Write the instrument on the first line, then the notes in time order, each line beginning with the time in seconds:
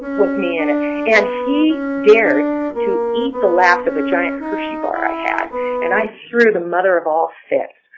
bassoon
0.00 C#4
0.56 D4
1.11 B3
1.67 C#4
2.22 D4
2.74 A#3
3.32 B3
3.84 C#4
4.39 D#4
4.93 E4
5.50 B3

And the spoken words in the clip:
with me in it. And he dared to eat the last of a giant Hershey bar I had. And I threw the mother of all fits.